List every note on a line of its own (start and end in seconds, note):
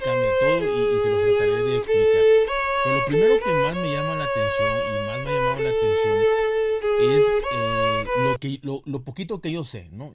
0.00 0.60 C5
0.60 1.84 G#4
1.87 2.47 A4
2.47 3.09 C#5
3.11 3.40 A4
3.40 3.71 B4
3.73 5.25 C#5
5.25 5.56 B4
5.57 6.81 A4
6.81 7.43 G#4
7.43 8.04 C#5
8.05 8.36 B4